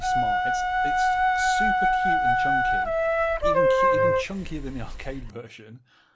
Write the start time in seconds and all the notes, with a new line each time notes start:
0.00 F#5
2.85 E5
3.41 D5
3.54 C5